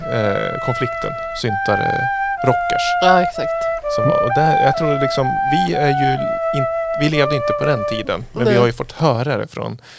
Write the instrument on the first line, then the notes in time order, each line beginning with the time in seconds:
flute
0.00 E5
1.46 G5
2.37 F5
3.33 E5
3.82 D5
4.29 G5
4.73 E5
5.21 G5
5.71 F#5
6.16 E5
7.12 D5